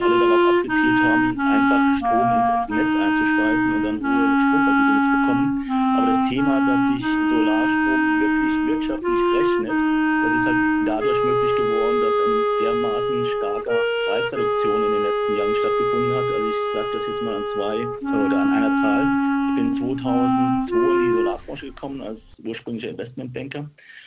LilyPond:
\new Staff \with { instrumentName = "clarinet" } { \time 4/4 \tempo 4 = 90 f'4 dis'4 cis'4 ais4 | dis'2 cis'2~ | cis'8 c'4 cis'4 dis'4.~ | dis'4. f'4 dis'4.~ |
dis'8 gis'2.~ gis'8~ | gis'8 ais'4 gis'2~ gis'8~ | gis'2. cis'4~ | cis'2 c'4 f'4 | }